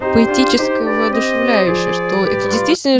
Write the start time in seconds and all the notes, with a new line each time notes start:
0.00 C4 D#4 G4 C5
0.26 D4 F4
0.56 D#4 G4 C5
0.83 D4 B4 D5
1.09 C4 C5 D#5
1.66 F3 G#4 D5
2.19 G3 G4 B4
2.51 F4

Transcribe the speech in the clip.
поэтическое, воодушевляющее, что это да. действительно